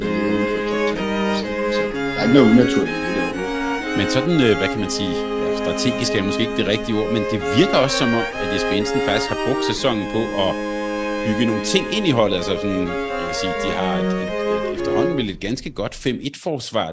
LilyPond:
<<
  \new Staff \with { instrumentName = "violin" } { \time 4/4 \tempo 4 = 126 c''4. cis''8 dis''4 c''4 | f''4. fis''8 gis''4 fis''4~ | fis''4 f''4 dis''2~ | dis''2.~ dis''8 f''8~ |
f''8 g''4 gis''4 ais''4.~ | ais''8 gis''2.~ gis''8~ | gis''2 dis''4 f''4~ | f''4 dis''2 cis''4 | }
  \new Staff \with { instrumentName = "violin" } { \time 4/4 gis'2 ais'4 gis'4~ | gis'2. ais'4 | gis'1~ | gis'2~ gis'8 c''4 cis''8~ |
cis''4. dis''4 f''4 dis''8 | ais'8 c''2.~ c''8~ | c''2. cis''4~ | cis''2 c''4 gis'4 | }
  \new Staff \with { instrumentName = "viola" } { \time 4/4 dis'1 | cis'2 dis'4 cis'4 | dis'4 cis'4 c'2~ | c'2~ c'8 gis'4.~ |
gis'8 ais'4 gis'2 g'8~ | g'8 dis'2.~ dis'8~ | dis'2 gis'2 | ais'2 gis'8. fis'16 f'4 | }
  \new Staff \with { instrumentName = "cello" } { \time 4/4 gis,4 gis4 g4 gis4 | cis4 cis'4 c'4 ais4 | c'4 cis'4 gis2~ | gis2.~ gis8 cis'8~ |
cis'8 c'8 ais8 c'4 cis'4 dis'8~ | dis'8 gis2.~ gis8~ | gis2. cis'8 c'8 | ais8 gis8 fis4 gis4 cis4 | }
>>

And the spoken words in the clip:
der ligger uden for top 3. Altså, så der er ikke noget unaturligt i det overhovedet. Men sådan, øh, hvad kan man sige, ja, strategisk er måske ikke det rigtige ord, men det virker også som om, at Jesper Jensen faktisk har brugt sæsonen på at bygge nogle ting ind i holdet. Altså sådan, man kan sige, de har et, et, et efterhånden vel et ganske godt 5-1-forsvar.